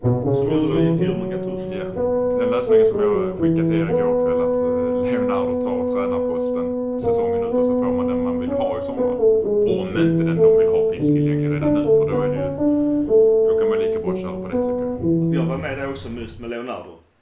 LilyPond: \new Staff \with { instrumentName = "tuba" } { \time 4/4 \tempo 4 = 124 b,8 cis8 dis8 e8 fis2 | b4. a8 gis8 fis8 e4 | b1~ | b2~ b8 ais4 b8~ |
b4. cis'4 b8 a8 gis8 | fis8 e4 a4~ a16 d4~ d16 | d'8 a8 b8 cis'8 d'4 a4~ | a4 fis4 b4 e4 | }